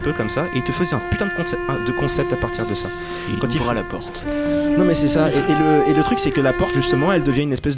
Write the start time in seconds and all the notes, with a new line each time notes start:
0.00 F4
4.23 D4
5.27 G4
6.32 F4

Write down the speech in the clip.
peu comme ça, et il te faisait un putain de concept, de concept à partir de ça. il quand il ouvre faut- la porte. Non mais c'est ça. Et, et le, et le truc c'est que la porte justement, elle devient une espèce